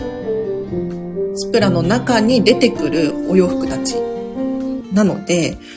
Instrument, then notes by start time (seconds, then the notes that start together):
tuba
0.00 B3
0.24 A3
0.44 G3
0.71 F3
1.13 G3
1.61 C3
2.07 C4
2.50 F4
2.75 E4
2.95 D4
3.44 C4
3.90 A#3
4.34 C4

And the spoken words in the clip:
スプラの中に出てくるお洋服たちなので、